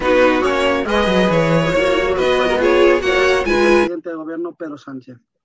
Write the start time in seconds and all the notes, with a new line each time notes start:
0.00 B3 D#4 F#4 B4
0.42 A#3 C#4 C#5
0.85 G#3 G#4 B4 D#5
1.06 F#3
1.29 E3 C#5
1.72 A#3 F#4 C#5
2.16 B3 B4 D#5
2.47 A#4
2.58 F4 G#4 C#5
2.99 A#3 F#4 C#5 F#5
3.44 G#3 F4 B4 G#5